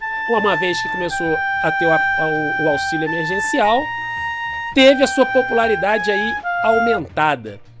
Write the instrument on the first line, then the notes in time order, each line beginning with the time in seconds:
clarinet
0.00 A5
1.09 G5
3.05 A5
3.62 A#5
4.76 G5
5.85 G#5
6.42 F5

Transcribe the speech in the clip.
uma vez que começou a ter o, o, auxílio emergencial, teve a sua popularidade aí aumentada.